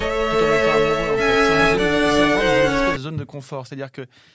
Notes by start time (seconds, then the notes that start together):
0.00 A3 A4 C#5 E5
1.16 C#4 E5 G#5
1.77 D4 D5 F#5
2.39 D#4 C5
2.64 C#4 C#5